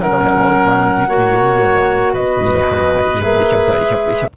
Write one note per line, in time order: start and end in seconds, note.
0.00 1.08 F#3
0.00 1.07 C#4
0.00 1.08 A#4
0.00 2.14 F#5
1.07 2.15 A#3
1.07 3.20 F#4
1.07 2.12 C#5
2.12 3.23 B3
2.12 4.27 B4
2.12 3.21 D#5
3.20 3.76 A#3
3.20 4.27 G#4
3.20 4.28 E5
3.76 4.28 G#3